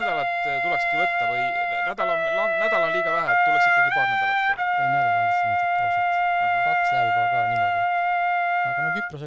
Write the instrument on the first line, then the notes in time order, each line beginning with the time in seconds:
trumpet
0.00 F5
1.97 E5
3.27 F5
3.90 G5
4.57 F5